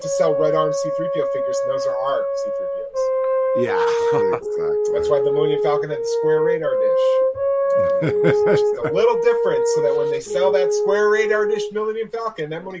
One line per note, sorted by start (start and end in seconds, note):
0.00 2.93 C#5
2.93 3.66 C5
3.66 4.39 A#4
4.41 5.87 G#4
5.88 6.61 A#4
6.62 7.34 C5
7.34 8.03 C#5
8.03 8.76 G#4
8.78 10.24 A#4
10.26 11.72 G#4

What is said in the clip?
to sell red arm C-3PO figures, and those are our C-3POs. yeah exactly That's why the Millennium Falcon had the square radar dish. Just a little different, so that when they sell that square radar dish Millennium Falcon, that money